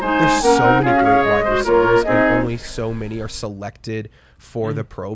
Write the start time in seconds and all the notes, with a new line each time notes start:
0.00 G#3 D#4 C5 G#5
0.41 A#3 C#4 A#4 F#5
0.61 C4 D#4
0.82 C#4 F4 G#4 F5
0.95 F#4
1.03 G#4 C#5
1.23 G#3 D#5
1.44 F#4 C5
1.63 A#3 F4 A#4 C#5
2.02 C4 D#4 G#4 D#5